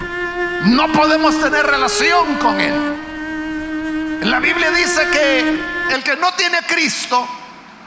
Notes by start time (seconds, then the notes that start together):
0.00 F4
0.74 D#4
1.49 G#4
2.23 D4
2.95 D#4
4.45 F4
5.19 D#4
5.56 F4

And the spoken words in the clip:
No podemos tener relación con Él. La Biblia dice que el que no tiene Cristo